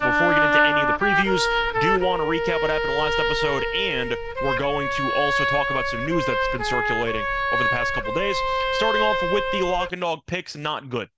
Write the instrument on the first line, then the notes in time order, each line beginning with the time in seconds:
oboe
0.00 D4
1.00 G4
1.25 A#4
1.73 A4
1.99 A#4
4.35 C5
4.61 C#5
6.10 C5
6.59 G#4
7.06 C#5
8.03 C5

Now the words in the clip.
Before we get into any of the previews, do want to recap what happened last episode, and we're going to also talk about some news that's been circulating over the past couple days. Starting off with the lock and dog picks, not good.